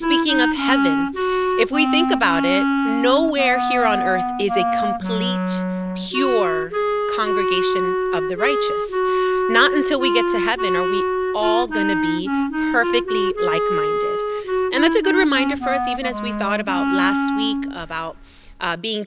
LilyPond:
\new Staff \with { instrumentName = "clarinet" } { \time 4/4 \tempo 4 = 108 e'8 dis'8 cis'4 fis'4 c'4 | cis'2 b2 | ais4 fis2 fis'4 | gis'4 fis'2 gis'4 |
fis'2 f'4 fis'4~ | fis'8 f'8 dis'4 cis'8 dis'8 f'8 fis'8 | gis'2 fis'8 e'8 dis'8 cis'8 | b8. ais16 gis4 cis'2 | }